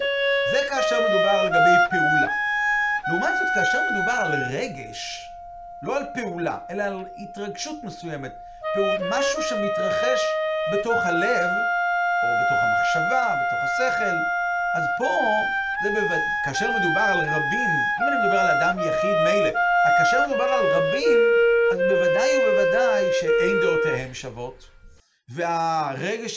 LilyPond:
\new Staff \with { instrumentName = "clarinet" } { \time 4/4 \tempo 4 = 80 cis''4 dis''4 f''8 fis''8 gis''4 | fis''2 f''2~ | f''2.~ f''8 dis''8 | cis''8 dis''2 f''4.~ |
f''1 | g''4 gis''4 g''4 gis''4 | f''4 dis''4 f''4 cis''4 | ais'4 c''2 ais'4 | }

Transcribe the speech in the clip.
זה כאשר מדובר לגבי פעולה. לעומת זאת, כאשר מדובר על רגש, לא על פעולה, אלא על התרגשות מסוימת, פעול, משהו שמתרחש בתוך הלב, או בתוך המחשבה, בתוך השכל, אז פה, זה בווד... כאשר מדובר על רבים, אם אני מדבר על אדם יחיד מילא, כאשר מדובר על רבים, אז בוודאי ובוודאי שאין דעותיהם שוות, והרגש